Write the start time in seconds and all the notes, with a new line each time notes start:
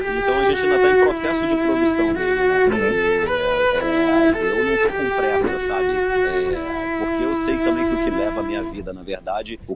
0.00 G4
0.53 F#4
1.08 E4
2.15 F#4
2.72 A4
3.26 B4
3.80 E4
4.33 A4
4.88 G4
5.47 F#4
6.53 E4